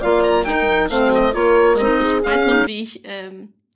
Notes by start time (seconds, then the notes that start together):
0.00 A#3 F4 D5 F5
0.23 A#5
0.44 D#4 A#4 G5
0.89 A3 C4 C5 F5
1.14 D#5
1.32 A#3 F4 A#4 C#5
1.77 C4 D#4 D#5
2.00 G#4
2.22 C#4 F5
2.47 D#4